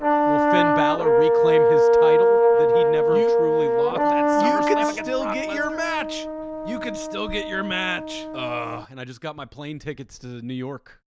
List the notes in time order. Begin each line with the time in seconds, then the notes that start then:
0.00 D4
1.00 A#3
3.95 D4
4.93 D#4